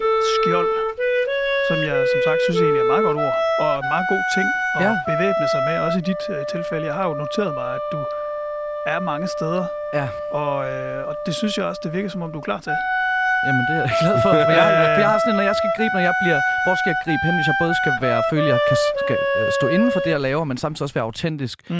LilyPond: \new Staff \with { instrumentName = "clarinet" } { \time 4/4 \tempo 4 = 95 a'4. b'8 cis''4 b'4 | a'4 e''4 fis''2 | e''4. d''2~ d''8~ | d''1~ |
d''1 | fis''2 e''2~ | e''4 fis''2 g''4 | fis''8 e''8 d''4 cis''2 | }